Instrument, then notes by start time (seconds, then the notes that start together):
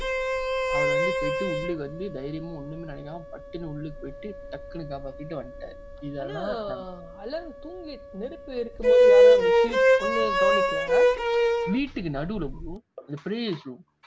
violin
0.00 C5
1.74 C#5
8.83 B4
9.40 A#4
9.72 C5
10.00 C#5
10.87 B4
11.18 A#4